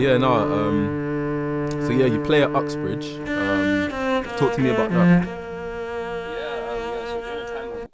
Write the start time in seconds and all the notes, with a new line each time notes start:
0.00 D3
3.26 D4
3.91 C4
4.24 A#3
4.60 A3
4.89 F3
5.23 A#3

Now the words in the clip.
yeah, no. Um. So yeah, you play at Uxbridge. Um. Talk to me about that. Yeah, um, yeah. So during the time of